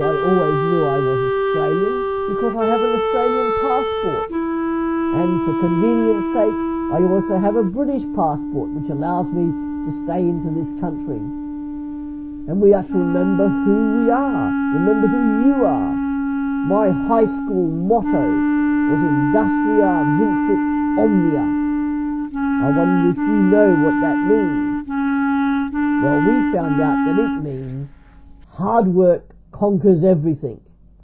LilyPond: \new Staff \with { instrumentName = "clarinet" } { \time 4/4 \tempo 4 = 70 g'2. a'4~ | a'4 e'2.~ | e'4 d'2.~ | d'2. cis'4~ |
cis'1~ | cis'4 d'2.~ | d'2 cis'4 d'4~ | d'4 cis'4 d'4 cis'4 | }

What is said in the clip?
I always knew I was Australian because I have an Australian passport. And for convenience sake, I also have a British passport which allows me to stay into this country. And we are to remember who we are. Remember who you are. My high school motto was Industria Vincit Omnia. I wonder if you know what that means. Well, we found out that it means hard work conquers everything.